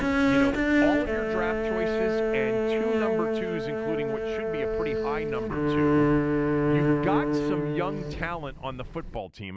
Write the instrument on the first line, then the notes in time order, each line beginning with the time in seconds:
cello
0.00 C#4
0.55 D4
1.06 A3
5.50 D3